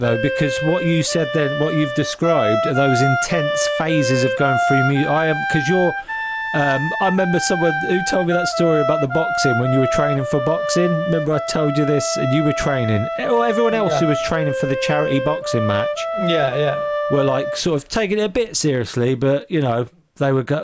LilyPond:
\new Staff \with { instrumentName = "clarinet" } { \time 4/4 \tempo 4 = 109 c''2 d''2 | e''4 f''4 d''4 c''4 | f''4 g''2 a''4~ | a''4 g''2 f''8 e''8~ |
e''8 f''4 e''4 d''4.~ | d''8 e''2.~ e''8 | d''4 e''4 c''2 | d''4 e''4 d''2 | }